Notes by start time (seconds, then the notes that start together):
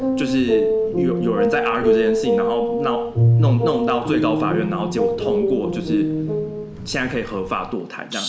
0.00 C4
0.47 A3
0.93 F3
1.35 A#3
1.82 A3
2.24 A#3
3.15 A#2
3.59 A#3
4.04 D#3
4.49 F3
4.96 A#3
5.19 G#3
5.39 G3
5.62 F3
5.84 D#3
6.27 G#3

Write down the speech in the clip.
就是有有人在 argue 这件事情，然后闹弄弄到最高法院，然后结果通过，就是 现在可以合法堕胎这样子。